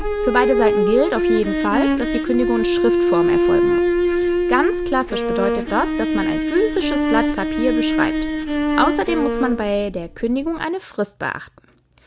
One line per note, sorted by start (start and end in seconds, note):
0.00 1.13 G#4
1.14 1.43 F4
1.43 1.70 D#4
1.70 1.99 C#4
1.99 2.25 D#4
2.25 5.08 F4
5.10 5.66 A#3
5.67 6.80 D#4
6.81 7.36 D4
7.36 8.46 D#4
8.46 9.03 D4
9.06 9.63 A#3